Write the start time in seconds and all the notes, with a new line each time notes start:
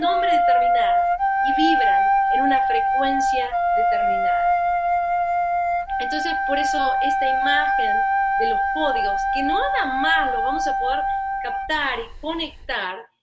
0.00 F5
1.16 G5
3.50 F5
5.85 G5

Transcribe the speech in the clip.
nombre determinado y vibran en una frecuencia determinada. Entonces, por eso esta imagen de los códigos, que no nada más lo vamos a poder captar y conectar